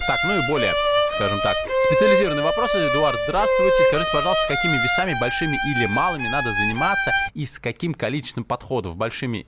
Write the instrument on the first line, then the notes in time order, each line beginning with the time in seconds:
violin
0.00 F5
0.55 D5
1.09 D#5
1.68 C5
2.24 D5
3.39 C5
3.93 D#5
4.49 F5
5.06 G5
6.18 G#5
6.75 G5